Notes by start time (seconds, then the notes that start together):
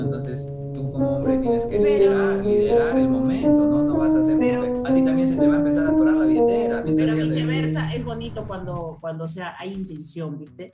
0.00 C#3
0.98 C#4
1.25 C4
1.45 A#3
1.73 G#3
1.96 G3
2.43 G#3
2.69 A#3
2.91 C4
3.43 D4
3.92 D#4
4.38 B3
4.87 C4
5.37 D4
5.87 D#4
6.35 A#3
6.83 D#3